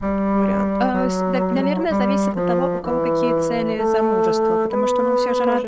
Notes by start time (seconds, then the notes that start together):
0.01 G3
0.92 F#3
1.90 G3
2.34 F3
2.83 E3
3.77 A3
4.69 B3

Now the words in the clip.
вариант. Э, да, наверное, вот. зависит от того, у кого какие цели замужества, потому что, ну, у всех же Тоже